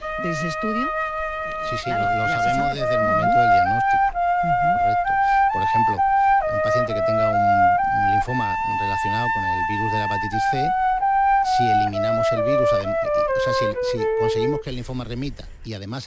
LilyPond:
\new Staff \with { instrumentName = "flute" } { \time 4/4 \tempo 4 = 131 dis''1 | f''2 dis''4 f''4 | g''4 f''2 g''4 | a''4 g''4 dis''4 e''4 |
f''4 g''4 a''2~ | a''2~ a''8 g''8 fis''4 | g''4 fis''4 e''4 d''4 | e''8 d''8 c''4 b'8 a'4. | }